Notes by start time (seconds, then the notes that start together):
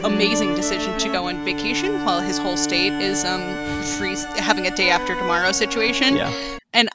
0.00 F#3 D4 A4 D5
0.34 D3
0.59 A3 E5
0.93 C#4
1.21 D3 D4 F#5
4.19 D4
4.81 B3 B4
5.39 A#3 C#4 C#5